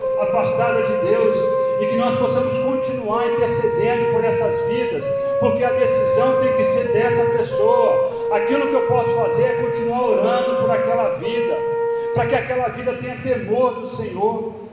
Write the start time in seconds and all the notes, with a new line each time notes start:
0.00 C5
3.09 A#4
4.99 C#5
5.60 C5
6.85 A#4
7.49 C5
8.11 A#4
9.99 C5
11.21 A#4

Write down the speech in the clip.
afastadas de Deus, e que nós possamos continuar intercedendo por essas vidas, porque a decisão tem que ser dessa pessoa. Aquilo que eu posso fazer é continuar orando por aquela vida, para que aquela vida tenha temor do Senhor.